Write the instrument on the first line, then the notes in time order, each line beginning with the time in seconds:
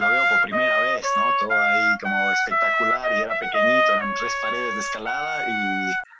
trumpet
0.00 F5
0.51 D#5
1.02 C#5
1.49 F5
2.04 F#5
2.50 E5
3.02 D#5
3.29 E5
3.41 F#5
3.53 D#5
4.00 C#5
5.05 F#5